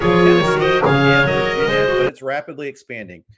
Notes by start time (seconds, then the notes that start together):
0.00 F3 F4 G#4 C#5
0.40 D#3 F#4 A#4
0.60 C5 D#5
0.83 C#3 G#4 C#5 F5
1.24 F#3 A#4 D#5
1.58 A#4
1.66 G#3 G#4 C5
1.87 F#4